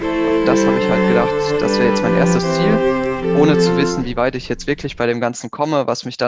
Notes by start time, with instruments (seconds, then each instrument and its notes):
0.00 cello A3, viola E4, violin A4 C5
0.43 cello G3
0.78 cello F#3, viola D4
1.22 cello D3
1.61 cello G3, violin B4
2.01 cello F3, violin G4
2.41 cello E3, viola C4, violin C5
2.82 cello C3
3.22 cello F3, violin A4
3.64 violin F4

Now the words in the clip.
Und das habe ich halt gedacht, das wäre jetzt mein erstes Ziel ohne zu wissen, wie weit ich jetzt wirklich bei dem Ganzen komme, was mich da